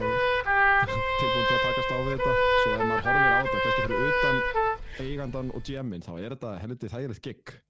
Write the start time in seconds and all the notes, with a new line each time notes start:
0.00 B4
0.45 G4
0.87 C5
2.18 B4
2.78 A4
3.04 G4
3.44 C5
3.89 B4
4.54 A4